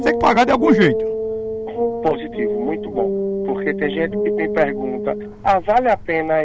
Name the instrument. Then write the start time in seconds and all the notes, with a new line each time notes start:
tuba
0.00 A#3
0.58 A3
1.75 A#3
2.33 G#3
2.93 G3
4.10 G#3